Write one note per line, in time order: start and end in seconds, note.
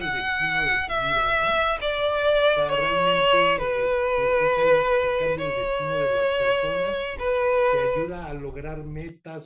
0.00 0.88 F#5
0.88 1.78 E5
1.81 2.69 D5
2.69 3.58 C#5
3.58 5.37 B4
5.38 7.17 C#5
7.19 8.08 B4